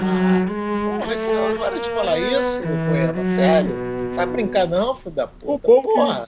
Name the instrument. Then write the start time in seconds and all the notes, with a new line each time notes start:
cello
0.00 F#3
0.47 G#3
1.05 A3
1.55 A#3
2.08 B3
2.64 E3
3.14 F#3
3.64 B2